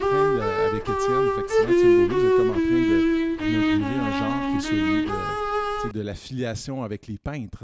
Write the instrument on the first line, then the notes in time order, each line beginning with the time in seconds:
viola
0.00 G4
0.40 A4
0.86 G4
1.49 A4
1.67 F4
2.10 F#4
2.54 E4
3.39 D#4
3.80 C#4
4.63 D#4
5.08 G#4